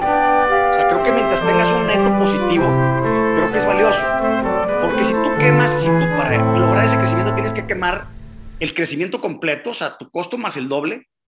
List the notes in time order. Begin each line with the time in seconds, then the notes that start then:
0.00 B3 D4 D5 G5
0.47 G4 F5
0.94 C4 C5 E5
1.40 F3 A4 D5
1.88 G3 G4
2.12 B4
2.35 F4
2.54 C3 E4 G4 C5
3.04 A3 A4
3.50 B3 D4 D5
3.75 G4
3.96 C4 E5
4.19 A3 C5
4.43 F#3 A4 D5
4.66 G#3 B3 B4
4.91 A3 C4 C5
5.11 E4 A4
5.37 D3 F4 B4
5.80 E3 E4 G#4
6.07 D4
6.25 A2 C4 A4
6.32 E4